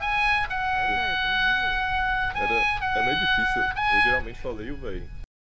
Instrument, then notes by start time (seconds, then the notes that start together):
oboe
0.00 G#5
0.49 F#5
2.34 G#5
2.80 F#5
3.75 G#5